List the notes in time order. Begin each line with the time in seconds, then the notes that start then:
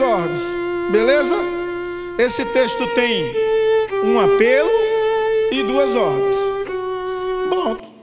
0.00 F4
2.25 A#4
3.32 A4
3.89 G4
4.43 A4
5.55 G4
6.67 F#4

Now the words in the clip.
ordens, beleza? Esse texto tem um apelo e duas ordens. Pronto,